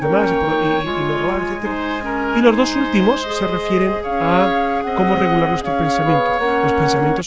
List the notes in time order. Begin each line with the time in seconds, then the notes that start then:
0.00 A#3 C#4 C#5 G5
0.43 D#4
0.83 G#3 F4 G#5
1.59 D#4 C5
2.00 C#4 A#4
2.41 D#4 C5
3.22 G#4 D#5
4.03 C#4 C#5 F5
4.82 C4 D#5 F#5
5.62 C#4 C#5 F5
6.03 B3
6.38 A#3 C#4 F#5